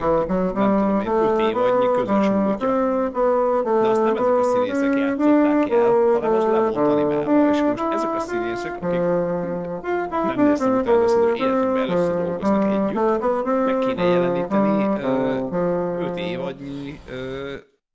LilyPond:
\new Staff \with { instrumentName = "bassoon" } { \time 4/4 \tempo 4 = 116 e8 fis8 g4 a4 b4 | g4 c'4 b4 a4 | b4 cis'4 d'4 ais4 | a4 d4 d'4 e'4 |
f'4 f2 f'8 e'8 | d'8 c'8 ais4 c'4 f4 | g4 a8 b8 c'4 f4 | g4 c4 f2 | }